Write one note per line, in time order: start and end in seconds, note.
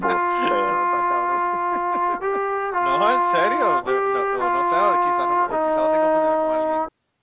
0.02 2.21 F4
2.21 2.73 G4
2.73 3.83 F4
3.86 4.40 G4
4.40 5.50 F4
5.51 6.89 D#4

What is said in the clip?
voz, pero está cabrón. No, en serio, de- no, o no sé, o quizá, no, quizá lo estoy confundiendo con alguien.